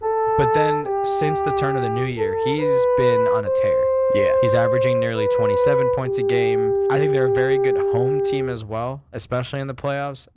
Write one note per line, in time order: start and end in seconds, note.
0.01 0.84 A4
0.84 2.13 G4
2.17 2.58 A4
2.58 3.43 B4
3.44 5.14 C5
5.14 6.00 B4
6.03 8.58 G4